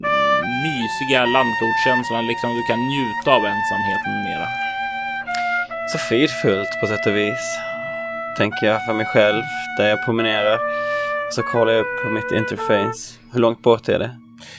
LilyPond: \new Staff \with { instrumentName = "trumpet" } { \time 4/4 \tempo 4 = 148 d''4 g''4 a''4 ais''4 | a''4 ais''2. | a''2 g''2~ | g''4 f''4 e''2~ |
e''1~ | e''4 fis''2.~ | fis''4 e''4 d''2 | cis''8 b'2~ b'8 a'4 | }